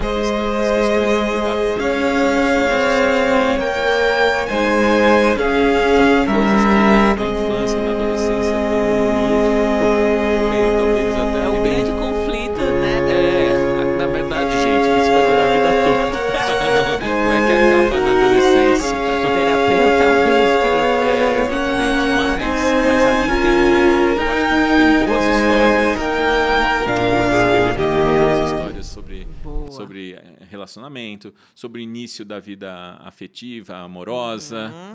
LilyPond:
<<
  \new Staff \with { instrumentName = "violin" } { \time 4/4 \tempo 4 = 67 dis''2 f''2 | g''4 gis''4 f''4 e''4 | dis''1~ | dis''2 cis''2 |
f''2 fis''4 gis''4 | fis''4 f''2. | fis''4 gis''2 g''4 | gis''4 g''4 f''4 dis''4 | }
  \new Staff \with { instrumentName = "violin" } { \time 4/4 c''2 cis''2~ | cis''4 c''4 gis'4 ais'4 | gis'1~ | gis'1 |
cis''2. c''4 | ais'8 c''8 cis''2.~ | cis''4 c''4 ais'2 | c''4 ais'4. gis'8 g'4 | }
  \new Staff \with { instrumentName = "viola" } { \time 4/4 gis'1 | ais'4 dis'4 cis'2 | c'1~ | c'2 f'2 |
gis'2 ais'4 dis'8 f'8 | fis'4 gis'2. | cis'4 dis'4 f'4 dis'4~ | dis'2 d'4 ais4 | }
  \new Staff \with { instrumentName = "cello" } { \time 4/4 gis2 cis'4 c'4 | ais4 gis4 cis'4 g4 | gis1~ | gis2 cis2 |
cis'4 c'4 ais4 gis4 | dis'4 cis'2 b4 | ais4 c'4 cis'4 dis'4 | gis4 ais4 ais,4 dis4 | }
>>